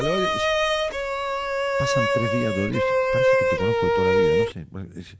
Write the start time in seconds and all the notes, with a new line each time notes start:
0.00 D#5
0.92 C#5
2.73 C5
3.58 A#4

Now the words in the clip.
hora de- pasan tres días, dos días, parece que te conozco de toda la vida, no sé,